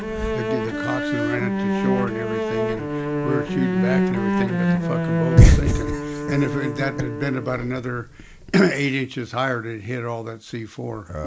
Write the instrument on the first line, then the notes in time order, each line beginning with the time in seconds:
cello
0.00 A3
0.70 D4
1.39 G3
2.08 A3
2.77 D3
3.48 F#3
4.14 G3
4.50 F3
4.80 E3
5.51 D3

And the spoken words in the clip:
the the coxswain ran it to shore and everything, and we were shooting back and everything, but the fucking boat was sinking. and if it, that had been about another eight inches higher, it hit all that C4, Ugh.